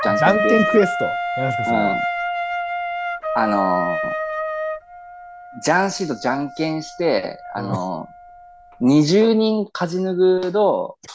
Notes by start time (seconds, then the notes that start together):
0.00 D#5
0.79 F5
3.22 D#5
4.79 F5